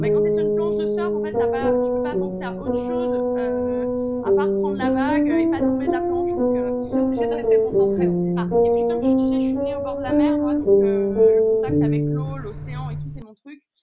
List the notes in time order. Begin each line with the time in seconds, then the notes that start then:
0.00 G#3
1.33 A#3
1.62 B3
2.12 F#3
2.66 B3
4.25 G3
4.81 C4
5.07 D4
5.30 E4
5.59 C4
5.86 F4
6.37 B3
6.91 C4
7.17 A#3
7.42 A3
7.73 G3
7.97 F3
8.51 A#3
9.01 C4
9.55 C#4
10.08 D4
10.65 G3
11.15 A3
11.69 D3